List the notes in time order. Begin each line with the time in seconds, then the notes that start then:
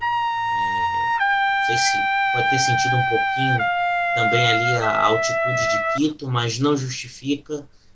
0.00 A#5
1.19 G5
3.58 F5
4.81 E5